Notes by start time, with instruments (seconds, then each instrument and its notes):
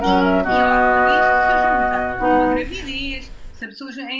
0.00 bassoon F#3, clarinet C#4, oboe A#4, flute F#5
0.23 flute E5
0.43 bassoon B2, clarinet B3, oboe F#4, flute D#5
2.16 bassoon B3, clarinet D#4, flute F#5